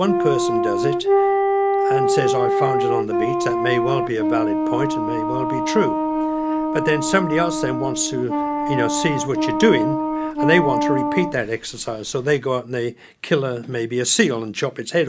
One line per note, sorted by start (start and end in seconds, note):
0.00 1.01 F4
1.01 3.05 G4
3.05 4.08 F4
4.13 8.25 D#4
8.25 9.28 D4
9.29 10.33 D#4
10.33 11.36 D4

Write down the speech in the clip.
one person does it and says, "I found it on the beach," that may well be a valid point and may well be true. But then somebody else then wants to, you know, sees what you're doing, and they want to repeat that exercise. So they go out and they kill a maybe a seal and chop its head